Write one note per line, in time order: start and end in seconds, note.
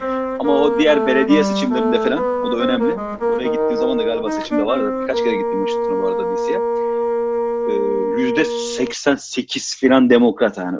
0.00 0.39 C4
0.43 0.85 A#3
0.85 1.27 A3
1.27 1.69 G3
1.69 2.12 A3
2.14 2.57 B3
2.57 2.78 C4
2.79 2.95 A#3
2.95 3.17 G#3
3.19 3.40 A#3
3.42 4.24 D#3
4.24 4.45 D#4
4.50 4.67 D4
4.67 5.09 C4
5.11 8.94 A#3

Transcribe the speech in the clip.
Ama o diğer belediye seçimlerinde falan o da önemli. Oraya gittiğim zaman da galiba seçim de vardı. Birkaç kere gittim Washington'a bu arada DC'ye. Ee, Yüzde 88 falan demokrat yani.